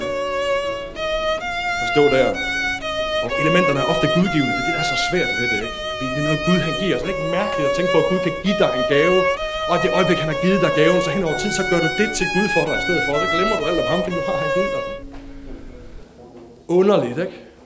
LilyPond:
\new Staff \with { instrumentName = "violin" } { \time 4/4 \tempo 4 = 128 cis''2 dis''4 f''4~ | f''4 fis''4 dis''4 cis''4 | dis''4 f''2 fis''4 | dis''2. cis''4~ |
cis''2 dis''4 cis''4 | dis''2 cis''2 | fis''2 gis''4 fis''4 | e''4 dis''4 cis''2 | }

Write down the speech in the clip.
der. Og stå der og elementerne er ofte gudgivende. Det er det, der er så svært ved det. Ikke? Det er noget, Gud han giver. Så det er ikke mærkeligt at tænke på, at Gud kan give dig en gave. Og det øjeblik, han har givet dig gaven, så hen over tid, så gør du det til Gud for dig i stedet for. Og så glemmer du alt om ham, fordi nu har han givet dig den. Underligt, ikke?